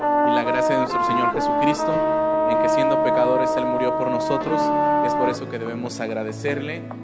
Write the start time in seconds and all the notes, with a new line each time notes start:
0.00 D4
0.44 D#4
0.89 F4
1.36 D4
1.77 D#4
4.49 D4